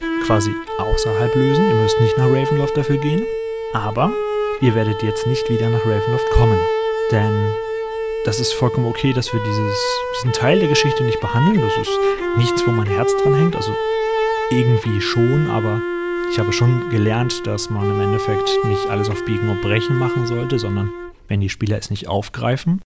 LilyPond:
\new Staff \with { instrumentName = "violin" } { \time 4/4 \tempo 4 = 91 e'4 a'2.~ | a'2 gis'4 a'4~ | a'1~ | a'2 b'4. a'8~ |
a'4 ais'8 a'8 g'8 f'4 g'8~ | g'8 a'2 f'4.~ | f'2. g'4~ | g'4 f'2. | }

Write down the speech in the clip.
quasi außerhalb lösen. Ihr müsst nicht nach Ravenloft dafür gehen. Aber ihr werdet jetzt nicht wieder nach Ravenloft kommen. Denn das ist vollkommen okay, dass wir dieses, diesen Teil der Geschichte nicht behandeln. Das ist nichts, wo mein Herz dran hängt. Also irgendwie schon, aber ich habe schon gelernt, dass man im Endeffekt nicht alles auf Biegen und Brechen machen sollte, sondern wenn die Spieler es nicht aufgreifen,